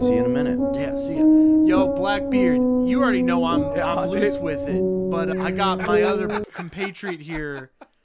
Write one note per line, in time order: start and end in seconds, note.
0.00 0.57 B3
0.57 1.14 C#4
1.14 1.73 D#4
1.75 2.32 C#4
2.32 3.49 B3
3.52 4.68 C#4
4.68 5.86 F#3
5.86 6.44 G#3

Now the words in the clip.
See you in a minute. Yeah. See ya. Yo, Blackbeard. You already know I'm Yeah, I'm dude. loose with it, but uh, I got my other compatriot here.